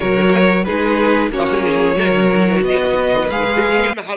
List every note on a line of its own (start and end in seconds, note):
0.00 0.67 F#3
0.00 0.65 F#4
0.00 0.65 A#4
0.00 0.63 C#5
0.63 1.29 G#3
0.63 1.31 D#4
0.63 1.31 G#4
0.63 1.29 B4
1.29 1.95 A#3
1.29 1.95 C#4
1.29 1.63 F#4
1.29 2.64 C#5
1.63 1.96 G#4
1.95 2.62 F#3
1.95 3.26 F#4
1.95 2.64 A#4
2.62 3.27 B3
2.62 3.30 D#5
2.68 3.93 B4
3.30 3.93 G#3
3.30 3.93 G#4
3.30 3.93 F5